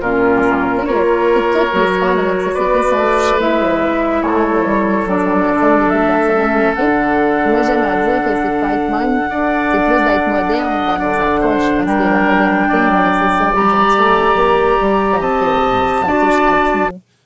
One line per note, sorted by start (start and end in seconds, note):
0.00 0.85 A#2
0.00 0.87 C#4
0.00 0.85 F4
0.00 0.85 A#4
0.85 1.71 A#3
0.85 1.71 F4
0.85 2.53 A#4
0.85 2.54 C#5
1.72 2.55 F#3
1.72 3.39 F#4
2.53 2.97 B3
2.53 4.22 B4
2.53 3.39 D5
2.97 3.38 A3
3.38 4.23 G#3
3.38 5.07 E4
3.38 4.22 E5
4.22 4.64 A3
4.22 9.30 A4
4.22 5.07 C#5
4.64 5.05 G3
5.05 5.47 F#3
5.05 6.33 D4
5.05 5.89 D5
5.50 5.91 D3
5.89 6.76 A3
5.89 6.74 E5
6.33 6.76 C#4
6.74 9.30 D3
6.74 9.30 D4
6.74 11.81 F#5
9.30 10.99 D4
9.30 10.97 A4
9.30 10.56 D5
10.57 10.99 D#5
10.97 11.85 D3
10.97 13.51 D4
10.97 11.40 D5
11.40 11.82 C5
11.85 12.69 G3
11.85 12.68 A#4
11.85 13.54 G5
12.68 13.53 F#3
12.68 15.20 D5
13.52 13.96 G3
13.52 16.06 G4
13.52 15.21 A#5
13.97 14.35 A3
14.35 14.77 A#3
14.80 15.20 G3
15.20 16.04 C4
15.20 16.04 D#5
15.20 16.90 A5
16.05 16.89 D4
16.05 16.91 F#4
16.05 16.91 D5